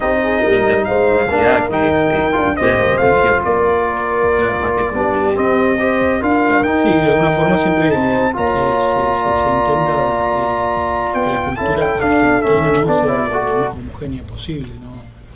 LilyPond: <<
  \new Staff \with { instrumentName = "trumpet" } { \time 4/4 \tempo 4 = 140 dis''2 f''2 | g''2 dis''4 f''4 | d''1~ | d''8 dis''2 f''4 g''8~ |
g''2~ g''8 a''4 ais''8~ | ais''1~ | ais''2 g''4 a''8 g''8 | f''4 e''4 d''2 | }
  \new Staff \with { instrumentName = "horn" } { \time 4/4 g'8 gis'8 ais'4 c''4 ais'4~ | ais'2 c''2 | ais'2.~ ais'8 g'8~ | g'4. c''4 ais'4.~ |
ais'2~ ais'8 c''4 cis''8~ | cis''4. d''2~ d''8~ | d''2. a'4~ | a'2~ a'8 gis'8 a'4 | }
  \new Staff \with { instrumentName = "trombone" } { \time 4/4 dis'2. d'4 | dis'4. f'8 g'4 f'4~ | f'2.~ f'8 d'8~ | d'8 c'4 g'4 f'4 dis'8~ |
dis'2.~ dis'8 f'8~ | f'1~ | f'2. e'4 | d'4 cis'4 d'8 e'8 fis'4 | }
  \new Staff \with { instrumentName = "tuba" } { \time 4/4 c'4 g4 gis4 ais4 | dis4 dis'8 d'8 c'8 ais8 a4 | ais2.~ ais8 b8~ | b8 c'2 d'4 dis'8~ |
dis'8 dis4 dis'4 c'4 ais8~ | ais1~ | ais2 b4 cis'4 | d'4 a4 b4 a4 | }
>>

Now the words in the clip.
interculturalidad, que es eh, culturas en Ujú. relación, digamos. Claro. Más que conviviendo, digamos. Claro. Sí, de alguna forma siempre eh, eh, se, se- se intenta eh, que la cultura argentina no sea lo, lo más homogénea posible, ¿no?